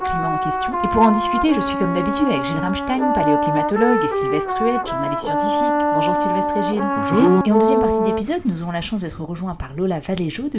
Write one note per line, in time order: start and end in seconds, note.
0.00 0.72 F#4
0.72 1.47 F4
1.48 2.98 C#4
2.99 3.74 D4
3.74 4.10 A4
4.10 4.47 G4
4.47 4.84 F#4
4.86 5.23 E4
5.25 6.75 D4
6.77 7.49 C#4
7.49 8.24 A3